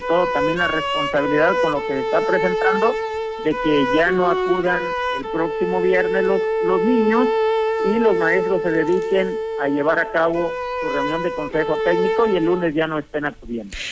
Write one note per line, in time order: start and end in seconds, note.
0.00 0.56 B4
0.56 1.14 C#5
1.17 1.75 B4
1.75 3.50 A4
3.50 4.05 B4
4.05 4.64 F#4
4.65 5.22 B4
5.22 10.32 A4
10.33 11.50 B4
11.52 12.69 A4